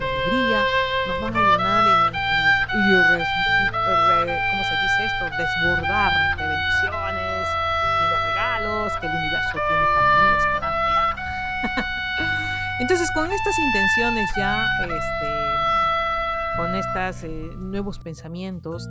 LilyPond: \new Staff \with { instrumentName = "oboe" } { \time 4/4 \tempo 4 = 113 c''2~ c''8 d''8 e''4 | g''4 fis''4 g''4 e''4 | g''2 fis''4 g''4 | fis''4 e''2.~ |
e''4 fis''4 d''2 | e''4 fis''2.~ | fis''4 a''2 fis''4 | e''1 | }